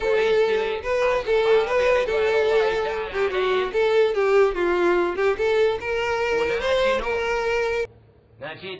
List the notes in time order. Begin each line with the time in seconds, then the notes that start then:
0.00 A4
0.83 B4
1.25 A4
1.66 B4
2.06 A4
3.12 G4
3.30 F#4
3.72 A4
4.14 G4
4.55 F4
5.16 G4
5.37 A4
5.80 A#4
6.60 C5
7.03 A#4